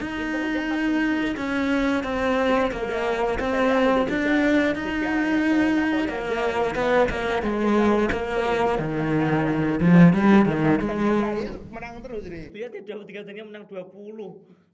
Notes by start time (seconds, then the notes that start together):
0.00 D#4
1.36 C#4
2.03 C4
2.71 A#3
3.39 C4
4.09 D4
4.75 D#4
6.08 A#3
6.75 B3
7.09 A#3
7.42 G#3
8.12 A#3
8.78 D#3
9.80 F3
10.13 G3
10.45 D#3
10.79 G#3